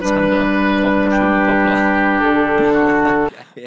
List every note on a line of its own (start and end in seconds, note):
0.00 2.21 G3
0.00 3.28 D4
0.00 1.09 B4
0.00 2.20 B4
1.10 2.73 G4
2.20 3.29 D3
2.20 3.29 A4
2.73 3.27 F#4